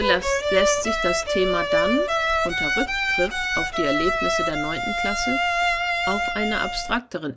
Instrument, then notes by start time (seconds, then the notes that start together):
violin
0.00 B4
0.22 C#5
0.41 D5
0.84 E5
1.26 D5
2.08 E5
2.49 F#5
2.87 G5
3.31 F#5
3.72 E5
4.52 F5